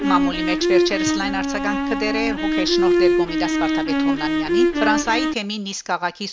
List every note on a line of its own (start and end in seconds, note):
0.00 0.30 C#4
0.33 0.60 D#4
0.60 0.90 F4
0.91 1.19 D#4
1.19 2.37 C#4
2.37 2.67 D#4
2.67 3.26 F4
3.28 3.86 D#4
3.86 4.16 C#4
4.16 4.46 D#4
4.47 4.73 F4
4.73 5.03 D4
5.07 5.34 D#4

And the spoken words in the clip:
մամուլի մեջ վերջերս լայն արձագանք կդերեր հոգեշնորհ դեր Գոմիդաս Վարդապետ Հոմնանյանի Ֆրանսայի թեմի նիսկ քաղաքի